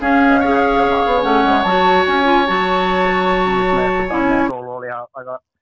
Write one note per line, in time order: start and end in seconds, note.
0.00 0.41 C#4
0.00 1.03 C#4
0.00 0.39 G#4
0.00 1.22 F5
0.39 1.21 G#4
0.39 4.50 C#5
1.05 1.24 B3
1.21 1.44 A3
1.21 1.62 C#4
1.21 1.63 F#5
1.44 1.64 G#3
1.63 2.05 F#3
1.63 2.24 F#4
1.63 2.04 A5
2.07 2.48 C#4
2.07 2.47 G#5
2.24 2.44 F4
2.47 4.11 F#3
2.47 4.09 F#4
2.47 4.07 A5
4.07 4.50 C#4
4.07 4.50 E4
4.07 4.48 G#5